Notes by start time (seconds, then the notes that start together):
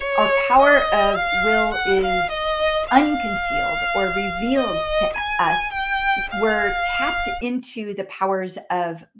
0.00 C#5
0.59 D#5
1.15 F5
1.71 F#5
2.03 F5
2.29 D#5
2.87 F5
4.56 D#5
5.14 G#5
5.70 G5
6.31 F5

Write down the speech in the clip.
our power of will is unconcealed or revealed to us, we're tapped into the powers of